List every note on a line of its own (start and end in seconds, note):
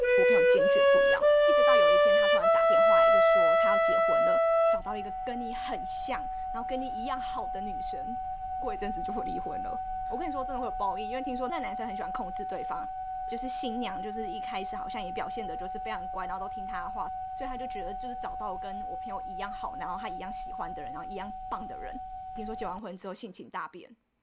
0.00 0.57 B4
0.57 1.17 C#5
1.21 2.39 D5
2.39 4.78 E5
4.78 22.78 F#5